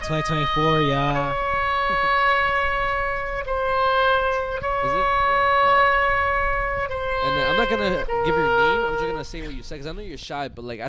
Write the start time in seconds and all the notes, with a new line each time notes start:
0.00 D#5
1.13 C#5
3.46 C5
4.61 C#5
6.89 C5
8.08 A#4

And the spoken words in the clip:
2024, yeah. Is it? Yeah. All right. And uh, I'm not gonna give your name. I'm just gonna say what you said because I know you're shy, but like I